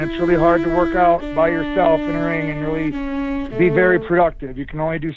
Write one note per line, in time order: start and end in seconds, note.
0.00 1.17 E4
1.20 2.91 D4
2.91 3.50 C#4
3.50 4.08 A3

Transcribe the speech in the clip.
it's really hard to work out by yourself in a ring and really be very productive. You can only do